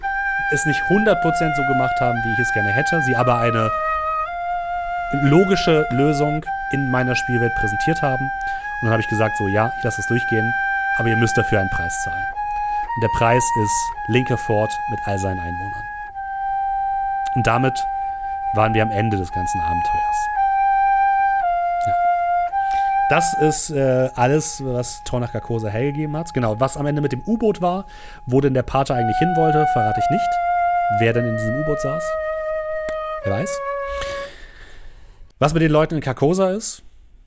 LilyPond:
\new Staff \with { instrumentName = "flute" } { \time 4/4 \tempo 4 = 56 g''4 f''4 g''4 dis''4 | f''2 g''2 | gis''4 g''2~ g''8 gis''8 | ais''4 gis''2 g''4~ |
g''2 gis''4 g''4 | f''4 g''4 gis''2~ | gis''2. fis''4 | f''4 dis''2 cis''4 | }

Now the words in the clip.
es nicht 100% so gemacht haben, wie ich es gerne hätte, sie aber eine logische Lösung in meiner Spielwelt präsentiert haben. Und dann habe ich gesagt, so ja, ich lasse es durchgehen aber ihr müsst dafür einen Preis zahlen. Und der Preis ist Linker Fort mit all seinen Einwohnern. Und damit waren wir am Ende des ganzen Abenteuers. Ja. Das ist äh, alles, was Tornach Carcosa hergegeben hat. Genau, was am Ende mit dem U-Boot war, wo denn der Pater eigentlich hin wollte, verrate ich nicht. Wer denn in diesem U-Boot saß? Wer weiß. Was mit den Leuten in Carcosa ist?